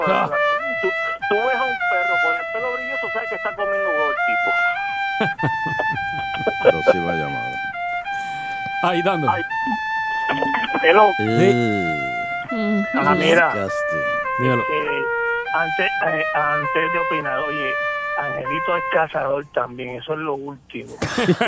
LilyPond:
\new Staff \with { instrumentName = "trumpet" } { \time 4/4 \tempo 4 = 101 c''8 d''8 e''4 g''4 f''4 | e''2 d''4 f''4 | g''4 a''4 g''2~ | g''4 f''8 g''2~ g''8 |
a''2 g''4 f''4~ | f''4 e''2 d''4 | c''4 ais'4 g''4 dis''8 d''8 | c''4 d''2 c''4 | }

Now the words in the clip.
Ah. Tú, tú ves a un perro con el pelo brilloso, sabes que está comiendo huevo el tipo. Próxima llamada. Agitando. Ay. Pero, Eh, Mm. Ah, mira, disgusting. Dímelo. eh, antes, eh, antes de opinar, oye, Angelito es cazador también, eso es lo último.